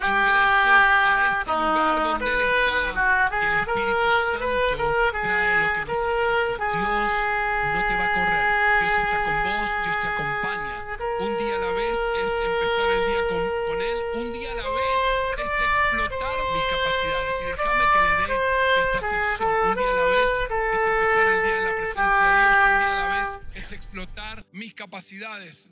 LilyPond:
\new Staff \with { instrumentName = "oboe" } { \time 4/4 \tempo 4 = 82 g'2 dis'4 b'4 | fis'8 gis'8 ais'4 b'8 ais'8 gis'4 | ais'4 gis'2.~ | gis'2. ais'4~ |
ais'1 | c''4 d''4 c''2 | d''4 c''4 gis'8 a'8 b'4 | a'2 g'2 | }